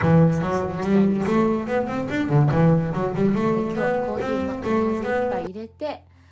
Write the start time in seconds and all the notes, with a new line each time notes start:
0.01 E3
0.41 F#3
0.83 G3
1.27 A3
1.67 B3
1.87 C4
2.10 D4
2.29 D3
2.51 E3
2.93 F#3
3.15 G3
3.35 A3
3.75 B3
4.20 C4
4.64 A3
5.03 B3